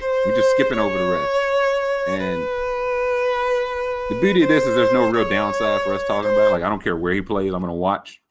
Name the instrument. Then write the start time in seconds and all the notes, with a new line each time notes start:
violin
0.00 C5
0.73 C#5
2.19 B4
4.40 C5
5.13 C#5
6.22 C5